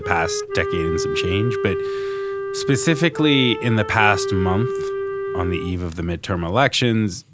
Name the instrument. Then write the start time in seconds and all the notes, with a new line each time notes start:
clarinet
0.00 G#4
0.48 G4
3.10 A4
3.98 G4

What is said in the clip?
past decade and some change, but specifically in the past month, on the eve of the midterm elections,